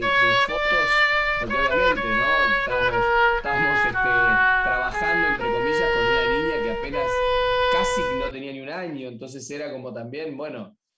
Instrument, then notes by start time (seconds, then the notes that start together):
oboe
0.01 C#5
0.47 D5
1.49 C#5
1.70 B4
1.95 C#5
2.69 B4
2.91 A#4
3.44 G#4
3.93 F#4
4.92 G#4
5.39 A#4
6.92 B4